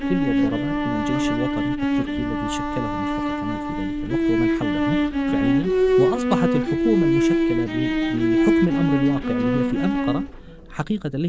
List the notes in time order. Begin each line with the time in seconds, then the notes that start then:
0.00 C#4
0.51 D4
1.78 C#4
2.06 D4
4.09 E4
4.60 D4
5.12 C#4
5.64 F#4
6.14 B3
6.66 E4
7.67 D#4
8.19 E4
8.68 C#4
9.23 B3
9.74 C#4